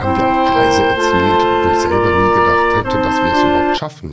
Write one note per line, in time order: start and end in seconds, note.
0.00 0.49 C4
0.00 0.95 E4
0.00 1.88 C5
0.00 0.96 G5
0.53 0.94 A#3
0.94 1.87 A3
0.94 2.82 F4
0.94 1.88 A5
1.87 2.81 A#3
1.87 2.84 D5
1.87 2.82 A#5
2.83 3.30 C4
2.83 3.31 D#4
2.83 3.77 C5
2.83 3.78 A5
3.30 3.77 D4
3.30 3.78 F4